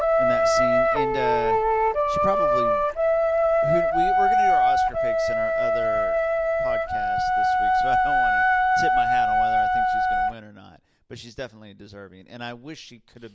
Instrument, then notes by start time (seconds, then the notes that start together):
flute
0.00 E5
0.95 A4
1.94 D5
2.95 E5
3.91 F#5
4.93 E5
6.86 F#5